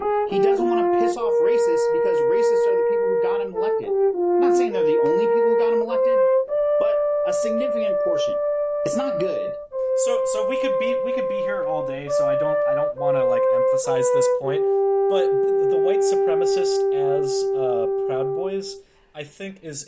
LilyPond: \new Staff \with { instrumentName = "horn" } { \time 4/4 \tempo 4 = 102 gis'8 g'8 f'4 ais'2~ | ais'2 a'8 g'8 f'4 | ais'2 c''4 d''4~ | d''1~ |
d''8 c''2.~ c''8~ | c''8 d''4. c''4. b'8~ | b'8 g'2.~ g'8~ | g'1 | }